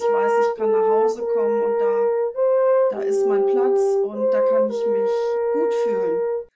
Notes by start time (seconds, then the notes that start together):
0.00 A#4
0.58 A4
1.18 A#4
2.34 C5
2.94 G4
4.13 C5
4.69 A#4